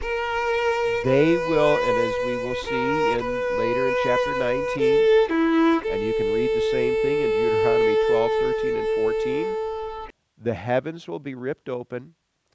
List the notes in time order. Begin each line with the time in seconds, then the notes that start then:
0.01 A#4
1.04 B4
2.65 A#4
3.19 B4
4.78 A4
5.29 E4
5.83 A4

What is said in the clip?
They will, and as we will see in later in chapter 19, and you can read the same thing in Deuteronomy 12, 13, and 14. The heavens will be ripped open,